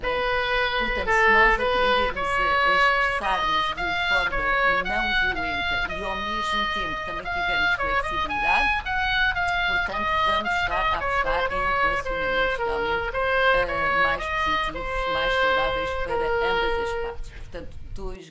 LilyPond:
\new Staff \with { instrumentName = "oboe" } { \time 4/4 \tempo 4 = 112 b'2 a'4 b'4 | cis''2 dis''4 f''4 | cis''4 fis''4 f''4 dis''4~ | dis''4. f''4 cis''8 dis''8 gis''8~ |
gis''8 fis''4 f''4 dis''4 f''8 | dis''8 cis''8 c''8 cis''4 c''4 ais'8~ | ais'8 c''4 cis''4 dis''4 c''8~ | c''2 ais'2 | }